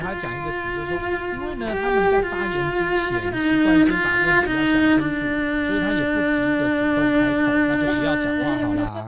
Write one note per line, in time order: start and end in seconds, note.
0.01 1.67 F4
1.69 2.22 G4
2.22 3.32 F4
3.32 3.87 D#4
3.89 4.45 F4
4.46 4.99 D#4
4.99 8.88 D4